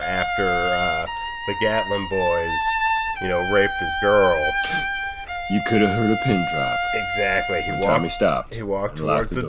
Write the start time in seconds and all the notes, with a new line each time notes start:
0.00 F5
1.06 A#5
2.11 A5
3.15 G5
5.28 F5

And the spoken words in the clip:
after uh, the Gatlin boys, you know, raped his girl. You could have heard a pin drop. Exactly. He When walked. Tommy stopped. He walked towards the, the